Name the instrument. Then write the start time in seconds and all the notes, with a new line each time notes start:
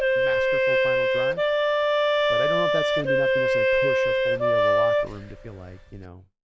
clarinet
0.00 C5
1.36 D5
3.05 C5
4.39 D5